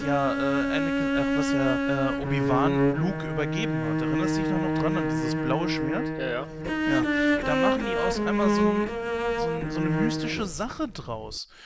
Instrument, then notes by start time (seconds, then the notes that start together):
cello
0.00 C#4
2.23 C#3
2.95 D#3
6.67 D#4
7.04 D4
7.42 C4
7.80 A#3
8.14 G#3
8.87 A#3
9.62 D#3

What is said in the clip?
ja, äh, Anakin, ach, was ja äh, Obi-Wan Luke übergeben hat. Erinnerst du dich noch dran an dieses blaue Schwert? Ja, ja. Ja, da machen die aus einmal so, ein, so, ein, so eine mystische Sache draus,